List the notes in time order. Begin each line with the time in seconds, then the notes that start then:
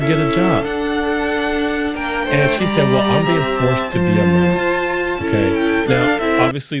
0.00 C#4 E4 A4 E5
0.63 D4 F#5
1.94 A#3 A#4 G5
2.25 A3 C5
2.58 G3 G4 D5 A#5
3.25 C4 E5
3.57 A5
3.90 F3 F4 C5
4.55 F4
5.18 C#4 E4 A4
5.54 G5
5.86 D4 F5
6.19 C4 E4 E5